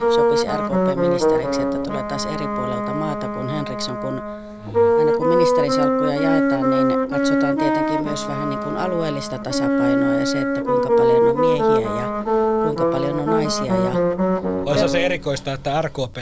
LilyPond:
\new Staff \with { instrumentName = "bassoon" } { \time 4/4 \tempo 4 = 127 ais4 gis8 fis8 f8 dis8 cis4 | gis1~ | gis2 ais4 b4 | c'4 cis'4 c'4 cis'4 |
dis'4 gis2. | cis'2~ cis'8 b8 ais4 | b8 a8 gis4 a4 e4 | a8 gis8 fis8 f8 fis8 fis,8 cis4 | }